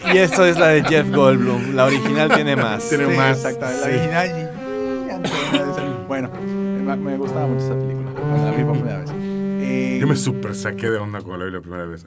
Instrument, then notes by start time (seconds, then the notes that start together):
double bass
0.00 C4
0.92 G3
1.80 A3
2.73 A#3
3.64 B3
4.55 C4
5.45 F#3
6.38 G3
7.26 C3
8.19 D3
9.11 G3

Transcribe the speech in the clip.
y esto es la de Jeff Goldblum. La original tiene más. Tiene Sí, más, Exactamente, la original. y- Bueno, me, me gustaba mucho esa película cuando la vi por primera vez. Eh, Yo me super saqué de onda cuando la vi la primera vez.